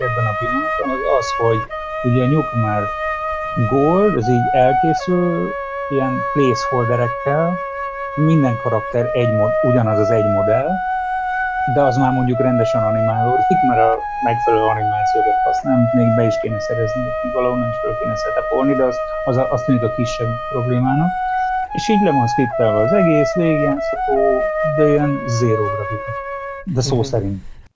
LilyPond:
\new Staff \with { instrumentName = "flute" } { \time 4/4 \tempo 4 = 72 dis''4 cis''4 dis''2~ | dis''4 fis''4 cis''2~ | cis''2~ cis''8. dis''4 e''16~ | e''8. fis''2 e''4 fis''16~ |
fis''8. gis''4 fis''4 e''4 dis''16~ | dis''1~ | dis''4 fis''4 gis''4 e''4 | dis''8 e''16 fis''16 dis''4 cis''2 | }